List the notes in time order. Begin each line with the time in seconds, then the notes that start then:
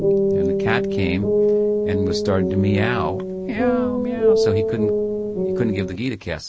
0.00 G3
1.22 G#3
2.37 F#3
3.58 B3
4.18 A3
4.77 G#3
5.35 F#3